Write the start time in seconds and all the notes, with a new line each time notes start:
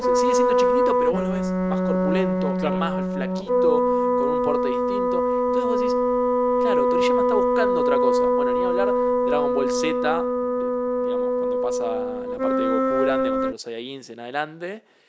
0.00 B3
1.12 F#3
3.45 B3
12.37 C4